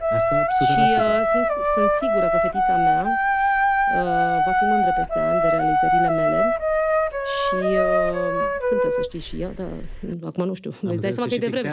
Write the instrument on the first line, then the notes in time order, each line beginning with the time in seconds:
flute
0.00 E5
0.47 F#5
0.98 E5
1.49 D5
2.00 E5
2.52 F#5
3.03 G5
4.04 F#5
5.09 E5
5.59 F#5
6.07 E5
6.59 D#5
7.11 C#5
7.61 D#5
8.12 C#5
8.60 B4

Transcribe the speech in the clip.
Asta 100%. Și uh, sunt, sunt sigură că fetița mea uh, va fi mândră peste ani de realizările mele și uh, cântă, să știi, și ea, dar acum nu știu, îți dai înțeles seama că că e și de vreme.